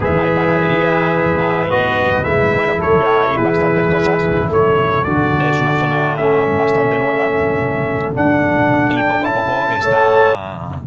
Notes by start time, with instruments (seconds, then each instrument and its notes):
0.00 tuba E3, trombone G#4, horn B4, trumpet E5
1.68 tuba B3, trombone F#4, trumpet D#5
2.24 tuba G#3, trombone E4, trumpet E5
2.79 tuba A3, horn A4, trumpet C#5
3.36 tuba E3, horn G#4, trumpet B4
4.49 tuba A3, horn A4, trumpet C#5
5.04 tuba D3, trombone F#4, trumpet D5
6.16 tuba A3, trombone C#4, trumpet E5
8.14 trombone D4, tuba D4, trumpet F#5
8.96 trumpet G5
9.23 tuba C#4, trombone E4, trumpet A5
9.80 tuba A3, trombone A4, horn C#5